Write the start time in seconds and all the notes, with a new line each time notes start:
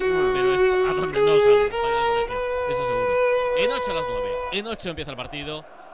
0.00 F#4
1.13 G#4
1.70 A#4
2.27 B4